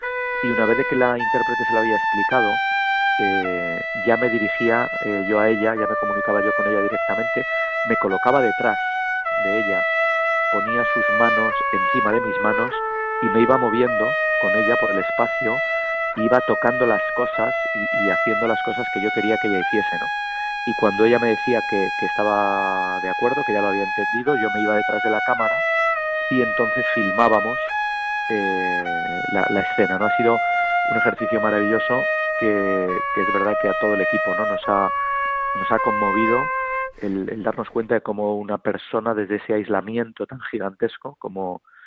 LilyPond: \new Staff \with { instrumentName = "trumpet" } { \time 4/4 \tempo 4 = 52 b'4 a''4 g''4 e''4~ | e''4 d''4 e''4 fis''4 | e''4~ e''16 d''8. cis''8 b'8 a'4 | dis''4 e''4 dis''4 e''4 |
fis''4 gis''2.~ | gis''4 fis''4 e''8 dis''4. | gis''4 fis''4 f''4 dis''4~ | dis''8 cis''8 dis''4 cis''4 c''4 | }